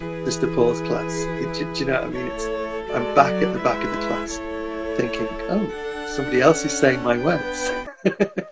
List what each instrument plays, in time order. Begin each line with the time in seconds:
0.00 cello E3, viola E4, violin G#4 B4
2.12 cello A3, violin A4 C#5
2.84 cello G#3, viola F#4, violin D5
3.19 cello F#3
3.54 cello G#3, viola E4, violin B4 E5
4.27 cello A3, violin A4 C#5
5.68 cello D4, viola D4, violin F#5
6.44 cello C#4
7.13 cello B3, violin B4 G5